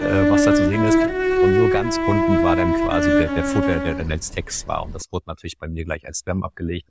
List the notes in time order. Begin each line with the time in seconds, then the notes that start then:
0.00 D4
0.72 E4
1.08 F#4
1.81 E4
2.90 D4
3.26 C#4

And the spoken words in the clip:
äh, was da zu sehen ist. Und nur ganz unten war dann quasi der, der Futter, der dann als Text war. Und das wurde natürlich bei mir gleich als Spam abgelegt.